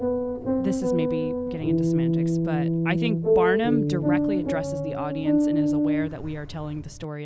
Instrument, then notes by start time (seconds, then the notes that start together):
tuba
0.00 B3
0.45 C4
0.81 B3
1.63 E3
3.24 A3
3.63 D3
4.02 D4
4.45 C#4
5.24 D4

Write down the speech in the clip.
this is maybe getting into semantics, but I think Barnum directly addresses the audience and is aware that we are telling the story